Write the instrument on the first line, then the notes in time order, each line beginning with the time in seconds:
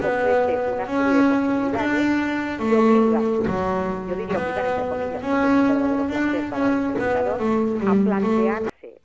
double bass
0.00 B3
0.87 C#4
1.75 D4
2.59 A3
3.47 F#3
4.36 B3
5.21 C#4
6.08 D4
6.51 C#4
6.98 B3
7.39 A3
7.80 G3
8.23 A3